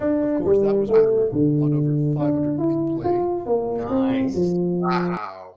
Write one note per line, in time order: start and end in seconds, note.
0.00 0.43 D4
0.45 0.88 G3
0.88 1.31 A3
1.32 2.18 D3
2.18 2.58 D4
2.58 3.01 E4
3.03 3.46 F4
3.46 3.88 A#3
3.88 4.31 C4
4.35 5.17 F3